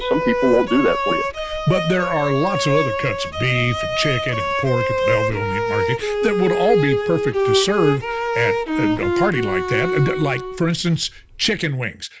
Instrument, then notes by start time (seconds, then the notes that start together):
violin
0.00 B4
0.66 C#5
1.34 D#5
1.99 C#5
3.32 D#5
4.31 C#5
4.65 C5
5.33 A#4
6.00 G#4
7.33 G4
7.67 G#4
8.00 A#4
8.66 D#4
9.00 F4
9.32 F#4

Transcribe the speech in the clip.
Some people won't do that for you. But there are lots of other cuts of beef and chicken and pork at the Belleville Meat Market that would all be perfect to serve at a party like that. Like for instance, chicken wings.